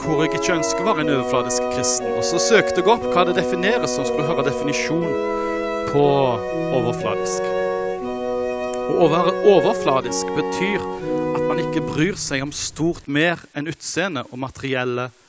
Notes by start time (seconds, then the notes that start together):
0.00 C#4 E4 G#4 E5
0.51 A#4
0.98 B3 B4 D#5
1.04 F#4
2.00 A#3 C#5
3.00 B3 B4 D#5
4.00 A#3
5.00 G#3 E4 E5
5.99 F#3 F#4 D#5
6.50 E3
6.99 F#3 A#4 C#5
8.00 B3 B4 D#5
9.02 F#3 C#5
9.51 A#4
9.75 G#4
10.00 C#4 F#4 A#4
10.99 D#3 B3 B4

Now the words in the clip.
hvor jeg ikke ønsker å være en overfladisk kristen. Og så søkte jeg opp hva det defineres som. Skulle høre definisjon på overfladisk. Å være overfladisk betyr at man ikke bryr seg om stort mer enn utseende og materielle